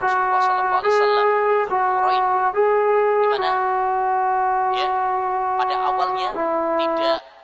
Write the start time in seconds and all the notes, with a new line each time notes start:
0.01 F#4
0.83 G#4
1.70 F#4
2.54 G#4
3.37 F#4
6.35 E4